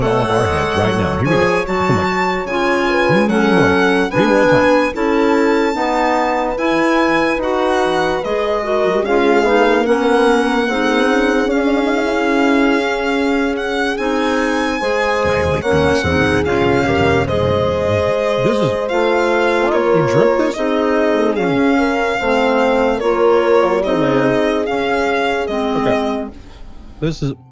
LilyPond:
<<
  \new Staff \with { instrumentName = "violin" } { \time 4/4 \tempo 4 = 73 fis''4. gis''8 a''4 gis''4 | fis''4 gis''4 a''2 | gis''4 fis''4 dis''4 f''4 | fis''2 f''2~ |
f''8 fis''8 gis''2 fis''4 | f''4 dis''2 f''4 | cis''4 dis''4 f''2 | cis''4 dis''4 f''4 dis''4 | }
  \new Staff \with { instrumentName = "horn" } { \time 4/4 cis''2.~ cis''8 b'8 | a'4 b'4 a'4 b'4~ | b'2~ b'8 ais'8 gis'4 | ais'4 gis'2.~ |
gis'2 c''4 cis''8 gis'8~ | gis'8 ais'8 c''2. | ais'4 gis'4. ais'8 c''4 | ais'4 gis'2. | }
  \new Staff \with { instrumentName = "clarinet" } { \time 4/4 a'4. gis'8 fis'4 f'4 | cis'4 d'4 e'4 b4 | e'4 fis'4 gis'8 fis'8 f'8 dis'8 | cis'4 dis'4 cis'2~ |
cis'4 dis'4 gis'4 cis'8 dis'8 | f'8 g'8 gis'2 f'4~ | f'4 dis'4 cis'4 c'4 | f'4 dis'4 cis'4 c'4 | }
  \new Staff \with { instrumentName = "bassoon" } { \time 4/4 a8 gis8 fis8 f8 fis4 cis4 | fis4 b4 cis'4 dis'4 | e'4 dis'4 gis4 cis'8 b8 | ais4 c'4 cis'2~ |
cis'4 c'4 gis4 ais8 c'8 | cis'4 gis2 a4 | ais4 c'4 cis'4 a4 | ais4 c'4 cis'4 gis4 | }
>>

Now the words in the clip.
in all of our heads right now. Here we go. Oh my god. Um, boy, dream world time. I awake from my slumber and I realize, oh, mm, mm, mm. this is what you dreamt this. Mm. Oh man. Okay. This is